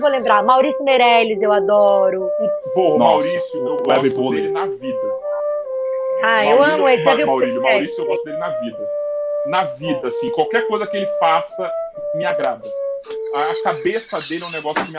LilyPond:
\new Staff \with { instrumentName = "horn" } { \time 4/4 \tempo 4 = 138 d''8 c''4. b'4 g'4 | c''4 d''4 c''2 | b'4 g'2 c''4 | d''4 c''2 ais'4~ |
ais'4 c''4 ais'4 dis''4 | d''2~ d''8 c''8 ais'4 | a'4 d''4. e''4 d''8~ | d''4 cis''4 a'2 | }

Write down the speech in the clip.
vou lembrar. Maurício Meirelles, eu adoro. O, porra, o Nossa, Maurício, o eu Web gosto Bully. dele na vida. Ah, eu Maurílio- amo ele. Você Ma- Maurílio, podcast Maurício, eu dele? gosto dele na vida. Na vida, assim, qualquer coisa que ele faça me agrada. A, a cabeça dele é um negócio que me